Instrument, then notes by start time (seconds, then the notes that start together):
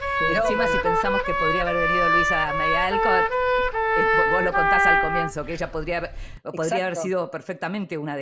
oboe
0.00 C#5
0.43 B4
0.84 A4
1.04 B4
1.23 C#5
1.65 D5
2.47 C#5
2.90 A4
3.30 B4
3.72 A4
4.52 G4